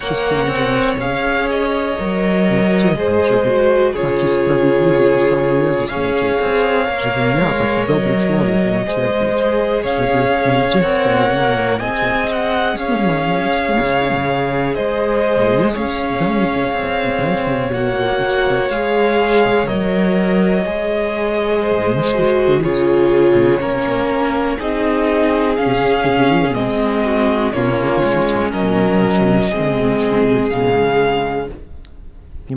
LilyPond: <<
  \new Staff \with { instrumentName = "violin" } { \time 4/4 \tempo 4 = 61 fis''4 f''8 dis''2~ dis''8 | cis''2 f''2 | dis''2 f''4 fis''4 | gis''8 fis''8 f''2 dis''4 |
f''2 fis''4 f''4 | dis''2. cis''4~ | cis''4 dis''4 f''4 dis''4 | cis''4 dis''2 f''4 | }
  \new Staff \with { instrumentName = "violin" } { \time 4/4 cis''2. c''4 | gis'2 cis''2~ | cis''4 c''4 cis''2 | dis''4 cis''2 c''4 |
cis''1~ | cis''2 c''4 gis'4 | ais'4 gis'2~ gis'8 fis'8 | f'4 ais'4 gis'2 | }
  \new Staff \with { instrumentName = "viola" } { \time 4/4 ais'4 gis'4 ais'4 gis'8 fis'8 | f'2 gis'4 ais'4~ | ais'4 gis'2 ais'4 | gis'1~ |
gis'2 fis'4 gis'4 | ais'4 gis'4. fis'8 f'4 | cis'4 dis'4 cis'4 c'4 | cis'2 c'4 gis4 | }
  \new Staff \with { instrumentName = "cello" } { \time 4/4 ais8 c'8 cis'4 fis4 gis4 | cis2 cis'8 c'8 ais8 gis8 | fis4 gis4 cis'4 c'8 ais8 | c'4 cis'4 cis4 gis4 |
cis'4 c'4 ais4 gis4 | fis4 gis2 cis4 | ais4 c'4 cis'4 gis4 | ais8 gis8 fis4 gis4 cis4 | }
>>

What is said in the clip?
wszyscy ludzie myślą. No gdzie tam, żeby taki sprawiedliwy, kochany Jezus miał cierpieć, żebym ja, taki dobry człowiek, miał cierpieć, żeby moje dziecko niewinne miało cierpieć. To jest normalne ludzkie myślenie. Ale Jezus gani Piotra i wręcz mówi do niego: idź precz, szatanie. Mówi: myślisz po ludzku, a nie po Bożemu. Jezus powołuje nas do nowego życia, w którym nasze myślenie musi ulec zmianie. Nie